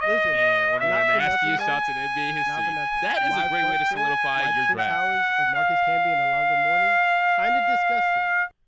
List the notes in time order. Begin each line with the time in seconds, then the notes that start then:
0.00 D#5
0.80 E5
1.19 F#5
1.59 G#5
3.15 G5
3.95 G#5
4.77 F#5
5.54 F5